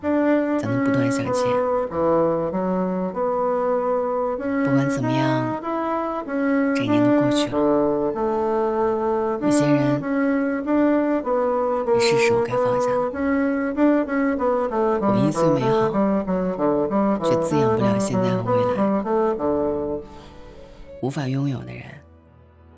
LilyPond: \new Staff \with { instrumentName = "bassoon" } { \time 4/4 \tempo 4 = 96 d'4 cis'4 b4 e4 | fis4 b2 cis'4 | dis'4 e'4 cis'4 d'4 | d4 a2 d'4 |
cis'4 d'4 b4 ais4 | b4 cis'4 d'8 cis'8 b8 a8 | g8 e8 a8 g8 fis8 d8 g8 e8 | a8 g8 fis8 b8 g8 a8 d4 | }